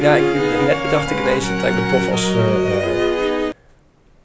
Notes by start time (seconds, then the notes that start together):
0.00 C#4 F4 G#4 F5
0.35 B3 D#4
0.69 A#3 C#4 C#5
1.05 G#3 B4
1.40 F#3 A#4 F#5
2.11 F#4 D#5
2.81 B3 F4 G#4
3.18 D#4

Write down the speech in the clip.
Nou, ik, net bedacht ik ineens, het lijkt me tof als... eh, eh,